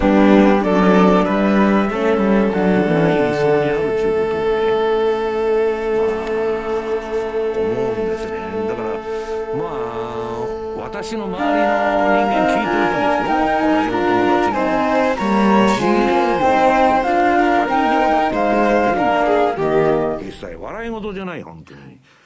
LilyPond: <<
  \new Staff \with { instrumentName = "flute" } { \time 4/4 \tempo 4 = 95 g'4 d''4 e''2 | fis''2 e''2~ | e''1~ | e''1~ |
e''2 f''2 | gis''4 g''8 gis''8 ais''4 gis''4 | ais''4 gis''4 g''4 f''4 | g''4 f''2 dis''4 | }
  \new Staff \with { instrumentName = "violin" } { \time 4/4 d'4 a'4 b'4 a'4~ | a'1~ | a'1~ | a'1~ |
a'2 ais'2~ | ais'2. c''4 | cis''4 c''2~ c''8 ais'8~ | ais'4 c''4 ais'8 gis'8 g'4 | }
  \new Staff \with { instrumentName = "horn" } { \time 4/4 b4 d'2 cis'4 | d'2 cis'2~ | cis'1~ | cis'1~ |
cis'2 d'4. dis'8 | f'8 d'8 dis'4 f'4 dis'4 | ais4 f'4 dis'4 f'4 | dis'2 d'4 ais4 | }
  \new Staff \with { instrumentName = "cello" } { \time 4/4 g4 fis4 g4 a8 g8 | fis8 e8 d4 a2~ | a1~ | a1~ |
a2 d'4 ais8 c'8 | d'8 ais8 dis'4 d'4 c'4 | g4 gis8 ais8 c'4 d'4 | dis'4 gis4 ais4 dis4 | }
>>